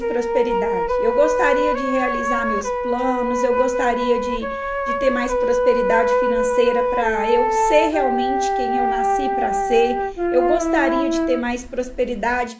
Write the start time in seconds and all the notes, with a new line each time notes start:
0.00 A#4
0.87 B4
1.74 C#5
2.63 B4
4.40 C#5
5.28 B4
7.01 A4
7.92 G4
10.16 F4
10.58 E4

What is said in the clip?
prosperidade. Eu gostaria de realizar meus planos, eu gostaria de, de ter mais prosperidade financeira para eu ser realmente quem eu nasci para ser. Eu gostaria de ter mais prosperidade